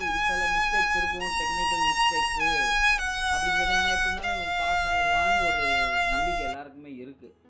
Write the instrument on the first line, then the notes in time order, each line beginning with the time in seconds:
violin
0.00 G#5
1.20 A#5
2.39 G#5
2.98 F#5
4.22 F5